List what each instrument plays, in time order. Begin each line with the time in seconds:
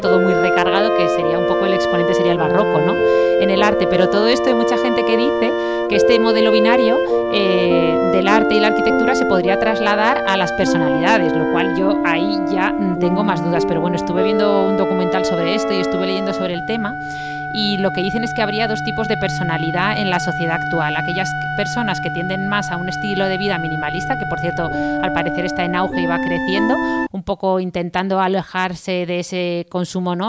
0.00 tuba A3, saxophone F4, horn C5, clarinet F5
0.62 clarinet D#5
1.19 tuba A#3, clarinet D5
1.80 horn A#4
2.35 tuba F3, horn A4, clarinet C5
2.95 tuba A3, horn C5
3.54 tuba A#3, clarinet D5
4.12 horn A#4
5.88 tuba A3, horn C5, clarinet C5
7.07 tuba A#3, horn A#4, clarinet D5
7.67 tuba C4, clarinet E5
8.23 tuba D4, horn A4, clarinet F5
8.86 tuba C4
9.39 tuba A#3, horn D5
9.46 clarinet G5
10.60 tuba C4, saxophone E4, horn C5
11.20 horn A#4
11.76 tuba D4, horn A4, clarinet F5
12.94 tuba F3, saxophone D4
13.52 tuba G3
14.14 tuba A3, clarinet E5
15.34 saxophone C#4
16.48 tuba D3, saxophone D4, clarinet F#5
24.70 tuba D4
25.91 tuba C4, clarinet A5
26.50 saxophone E4